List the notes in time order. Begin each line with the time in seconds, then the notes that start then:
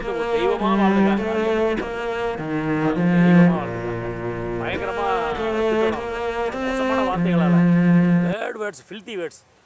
0.00 A#3
0.60 G3
1.17 A3
1.80 A#3
2.38 D#3
2.96 F3
3.53 A#2
4.76 A#3
5.36 A3
5.93 A#3
6.52 C4
7.14 F3